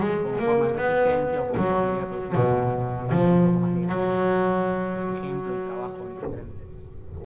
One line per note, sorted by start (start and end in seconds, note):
0.00 0.39 G#3
0.39 0.77 A#3
0.77 1.55 B3
1.57 2.34 F#3
2.34 3.11 B2
3.11 3.89 F3
3.89 6.23 F#3